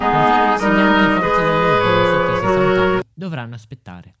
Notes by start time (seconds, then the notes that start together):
0.00 G#3 B3 D#4 G#4
0.59 G3 D#4 A#4 D#5
1.20 G#3 G#4 B4
1.79 F3 C#5
2.42 F#3 F#4 A#4